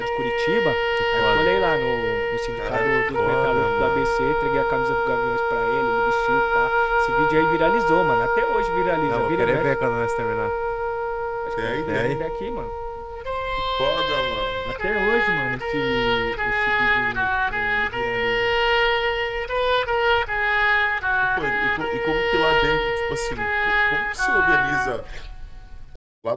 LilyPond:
\new Staff \with { instrumentName = "oboe" } { \time 4/4 \tempo 4 = 77 ais'2.~ ais'8 a'8 | ais'1~ | ais'1~ | ais'1~ |
ais'4 c''2 gis'4 | ais'4 gis'4 fis'8 gis'8 ais'4~ | ais'4 b'8 ais'8 gis'4 fis'8 gis'8 | ais'2 gis'4 fis'4 | }